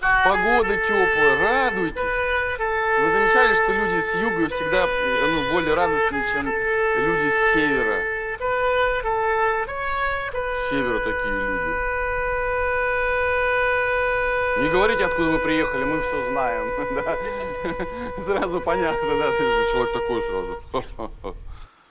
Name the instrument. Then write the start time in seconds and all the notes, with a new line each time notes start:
oboe
0.01 F#4
0.32 G#4
0.62 A4
1.95 B4
2.58 A4
4.50 B4
5.79 A4
6.11 G#4
6.44 A4
8.40 B4
9.03 A4
9.67 C#5
10.33 B4
18.67 A#4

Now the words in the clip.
погода теплая, радуйтесь. Вы замечали, что люди с юга всегда ну, более радостнее, чем люди с севера? Севера такие люди. Не говорите, откуда вы приехали, мы все знаем. Да? Сразу понятно, да, человек такой сразу.